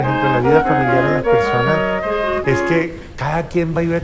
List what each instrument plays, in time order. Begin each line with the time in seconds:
0.00 bassoon G#3, clarinet D#4, oboe C5, flute G#5
0.42 bassoon A#3, clarinet C#4, oboe A#4, flute F#5
0.62 bassoon C4, clarinet D#4, oboe G#4
0.83 bassoon C#4, clarinet F4, flute F5
1.00 bassoon C4, flute D#5
1.22 bassoon A#3, clarinet A#4, oboe C#5, flute F5
1.41 bassoon G#3, flute F#5
1.64 bassoon F#3, flute D#5
2.01 bassoon G#3, clarinet G#4, oboe C5
2.23 clarinet F#4
2.41 bassoon C#3, clarinet F4, oboe G#4, flute C#5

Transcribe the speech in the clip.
ejemplo, en la vida familiar a las personas, es que cada quien va ir